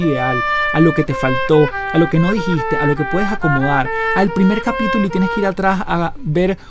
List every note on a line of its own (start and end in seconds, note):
0.00 1.06 D5
1.08 1.51 C5
1.51 1.71 B4
1.71 2.13 G4
2.13 2.35 C5
2.35 2.56 A#4
2.56 2.96 A4
2.96 3.38 G4
3.41 3.59 F4
3.59 3.80 G4
3.84 4.26 A4
4.27 4.65 A#4
4.65 5.07 C5
5.09 5.52 A#4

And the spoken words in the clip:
ideal, a lo que te faltó, a lo que no dijiste, a lo que puedes acomodar, al primer capítulo y tienes que ir atrás a ver